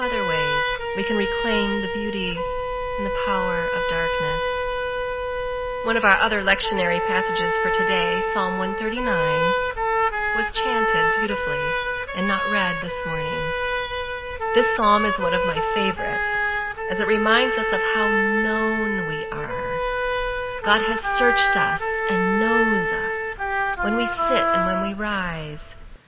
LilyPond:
\new Staff \with { instrumentName = "oboe" } { \time 4/4 \tempo 4 = 77 b'4 ais'2 b'4~ | b'1~ | b'8 a'2. b'8~ | b'8 a'8 gis'8 a'4 b'4 cis''8~ |
cis''8 b'2 a'8 cis''8 b'8 | a'8 gis'4 a'2~ a'8~ | a'4 b'4. a'8 g'4 | a'2 g'8 f'8 e'4 | }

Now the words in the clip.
other ways we can reclaim the beauty and the power of darkness? One of our other lectionary passages for today, Psalm 139, was chanted beautifully and not read this morning. This psalm is one of my favorites as it reminds us of how known we are. God has searched us and knows us when we sit and when we rise,